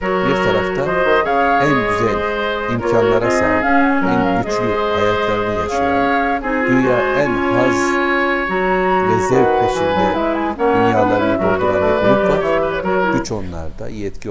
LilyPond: <<
  \new Staff \with { instrumentName = "flute" } { \time 4/4 \tempo 4 = 145 cis''2 dis''4 f''4 | dis''2~ dis''8. cis''4 dis''16~ | dis''8. f''8 fis''16 gis''16 fis''8 f''8 dis''4~ dis''16~ | dis''4.~ dis''16 f''4.~ f''16 gis''8~ |
gis''1~ | gis''8 ais''2 fis''4 gis''8~ | gis''8 e''8 gis''8 fis''4. e''4 | d''2 e''8. cis''4~ cis''16 | }
  \new Staff \with { instrumentName = "oboe" } { \time 4/4 ais'2 c''4 cis''4~ | cis''4 c''4.~ c''16 ais'4 gis'16~ | gis'4.~ gis'16 ais'4 c''4~ c''16~ | c''4.~ c''16 cis''4.~ cis''16 gis'8~ |
gis'8 c''4 cis''2~ cis''8~ | cis''2~ cis''8 b'4.~ | b'4. cis''4 b'4 ais'8 | b'2 cis''8 b'8 ais'4 | }
  \new Staff \with { instrumentName = "clarinet" } { \time 4/4 fis'2. gis'4~ | gis'2~ gis'8. f'8 fis'8 f'16~ | f'16 dis'8 cis'2 gis'4~ gis'16~ | gis'2.~ gis'8 dis'8 |
f'8 fis'4 f'2~ f'8~ | f'8 fis'2.~ fis'8 | e'16 dis'16 e'4 cis'4 d'8 e'8 fis'8~ | fis'4 g'2 fis'8 e'8 | }
  \new Staff \with { instrumentName = "bassoon" } { \time 4/4 fis2 f8 dis8 cis4 | gis2~ gis8. ais4 c'16~ | c'8. cis'4 fis4 gis4~ gis16~ | gis4.~ gis16 cis'4.~ cis'16 c'8~ |
c'8 gis4 cis'2~ cis'8~ | cis'8 fis2 dis4 e8 | fis8 gis4 ais4 b8 cis'8 fis8 | b8 a8 g8 fis8 e4 fis4 | }
>>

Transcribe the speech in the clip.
Bir tarafta en güzel imkanlara sahip, en güçlü hayatlarını yaşayan, güya en haz ve zevk peşinde dünyalarını dolduran bir grup var. Güç onlarda, yetki